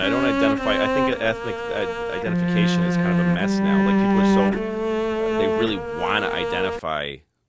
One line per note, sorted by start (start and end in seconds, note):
0.01 0.57 C#4
0.57 1.13 C4
1.13 2.26 A#3
2.26 3.39 F3
3.40 4.53 G3
4.54 5.67 A3
5.69 6.79 A#3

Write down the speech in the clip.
I don't identify. I think ethnic uh, identification is kind of a mess now. Like people are so uh, they really want to identify